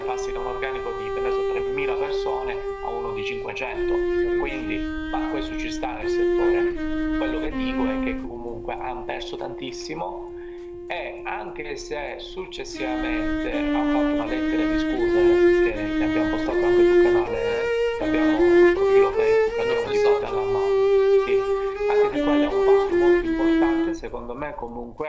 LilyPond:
\new Staff \with { instrumentName = "viola" } { \time 4/4 \tempo 4 = 80 g'1~ | g'4 f'4 dis'2 | f'4 dis'4 c'4 f'4~ | f'1~ |
f'4 dis'4 d'4 dis'4 | f'4 dis'4 f'4 ais'4 | dis'8 f'8 g'8 a'8 ais'8 gis'8 g'4~ | g'4 gis'8 d'8 g'8 f'8 e'4 | }